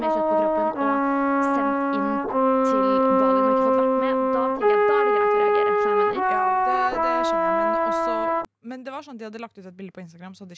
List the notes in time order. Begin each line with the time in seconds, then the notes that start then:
0.00 D#4
0.74 C#4
2.31 C4
4.60 G#4
6.14 F#4
6.94 E4